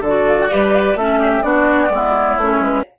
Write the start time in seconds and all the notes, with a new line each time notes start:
0.00 D3 A4 D5
0.07 F#4
0.49 G3 G4 B4
0.95 A3 C#4 A4 E5
1.19 G4
1.41 B3 D4 F#4 D5
1.89 G#3 B3 E4
2.37 A3 C#4 C#5
2.59 G#3 B4